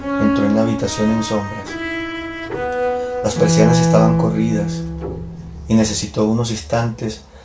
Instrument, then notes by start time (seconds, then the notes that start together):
double bass
0.00 C#4
0.83 D#4
1.68 E4
2.53 B3
3.36 E3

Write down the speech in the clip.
entró en la habitación en sombras. Las persianas estaban corridas y necesitó unos instantes